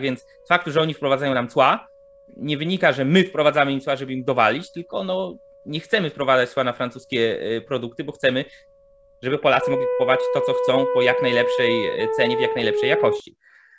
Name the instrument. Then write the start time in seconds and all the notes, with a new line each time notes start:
horn
0.00 C#5
9.58 B4
11.98 A4
12.59 G#4